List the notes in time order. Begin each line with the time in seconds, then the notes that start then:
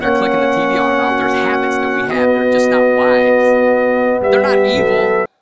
0.00 A#3 C#4 C#5 F#5
1.07 F#4
2.09 B3 D#5
4.21 G3 G4 E5
4.75 F#3 A4